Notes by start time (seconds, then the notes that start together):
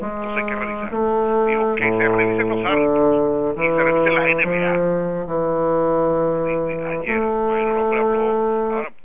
0.00 G#3
0.91 A3
1.78 A2
2.66 D3
3.55 E3
4.43 F3
5.26 E3
7.07 A3